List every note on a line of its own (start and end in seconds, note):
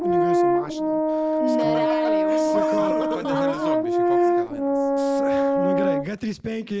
0.00 0.64 F4
0.67 3.22 D#4
3.22 3.54 C#4
3.54 3.82 D#4
3.82 4.46 F4
4.50 6.06 C#4